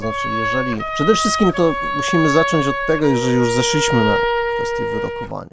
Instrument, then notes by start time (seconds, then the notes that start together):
oboe
0.00 C#5
0.78 D#5
1.53 C#5
3.02 A#4